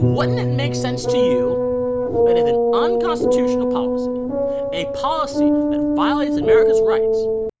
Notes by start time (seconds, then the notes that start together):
0.00 B2
1.03 B3
2.12 A#3
3.22 B3
4.29 C#4
5.34 D4
6.44 A3